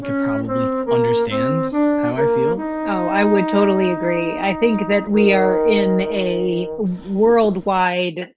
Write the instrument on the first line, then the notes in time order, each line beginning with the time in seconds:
bassoon
0.00 C#4
0.47 C4
0.86 A#3
1.29 C4
1.71 D4
2.16 A#3
2.55 D#4
5.12 D#3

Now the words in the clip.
could probably understand how I feel. Oh, I would totally agree. I think that we are in a worldwide